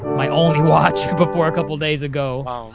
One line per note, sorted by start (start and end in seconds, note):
0.00 0.44 D3
0.00 0.44 A3
0.00 0.43 F#4
0.00 0.86 D5
0.43 0.87 F#3
0.43 1.72 D4
0.43 0.86 A4
0.86 1.74 G3
0.86 1.72 G4
0.86 1.72 B4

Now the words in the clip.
my only watch before a couple days ago. Wow.